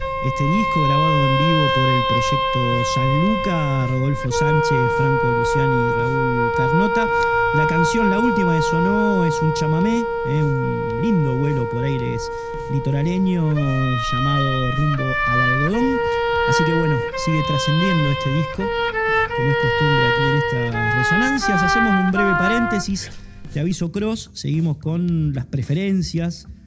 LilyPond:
\new Staff \with { instrumentName = "oboe" } { \time 4/4 \tempo 4 = 84 c''1~ | c''2 ais'2~ | ais'1~ | ais'1~ |
ais'2. dis''4~ | dis''4 d''4 ais'2 | c''2 ais'8 a'8 ais'4~ | ais'4 gis'4 g'4 f'4 | }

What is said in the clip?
este disco grabado en vivo por el proyecto San Luca, Rodolfo Sánchez, Franco Luciani y Raúl Carnota. La canción, la última que sonó, es un chamamé, ¿eh? un lindo vuelo por aires litoraleños llamado Rumbo al Algodón. Así que bueno, sigue trascendiendo este disco, como es costumbre aquí en estas resonancias. Hacemos un breve paréntesis. Te aviso Cross, seguimos con las preferencias